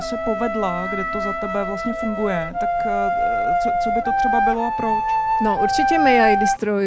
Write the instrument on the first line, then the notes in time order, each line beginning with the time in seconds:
flute
0.00 E5
2.52 F5
4.04 G5
4.57 A5
5.55 G5